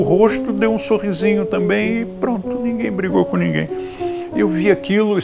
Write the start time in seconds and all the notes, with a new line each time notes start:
0.00 G#3
0.28 C4
0.57 C#4
1.19 A3
1.50 G#3
1.82 F#3
2.43 B3
3.08 C#4
3.68 F#4
3.99 F4
4.32 D#4
4.63 C#4